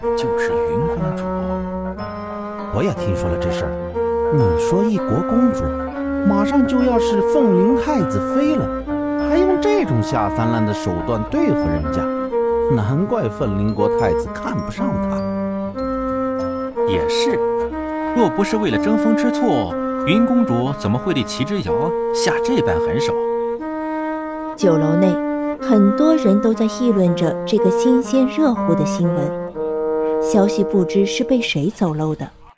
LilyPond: \new Staff \with { instrumentName = "bassoon" } { \time 4/4 \tempo 4 = 61 ais4 fis4 gis4 f4 | ais4 c'4 cis'4 ais4 | c'4 d'4 dis'4. d'8 | c'8 ais8 gis4 ais8 gis8 g4 |
c'4 ais4 dis'4 d'4 | c'4 gis4 ais2 | dis'4 d'4 c'4 gis8 f8 | ais8 gis8 g8 f8 dis2 | }